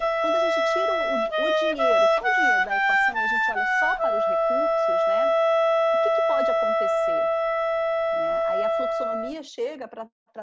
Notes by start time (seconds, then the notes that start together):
0.00 E5
1.30 D#5
1.77 E5
2.22 F#5
2.68 G5
3.13 A5
3.54 F#5
3.98 E5